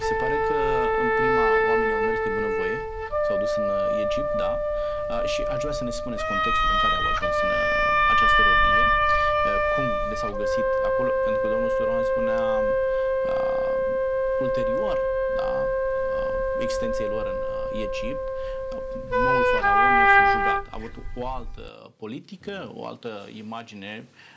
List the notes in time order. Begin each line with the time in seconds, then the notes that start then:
0.00 A4
3.10 D5
6.16 D#5
7.21 D5
10.32 C5
19.11 B4
19.61 G4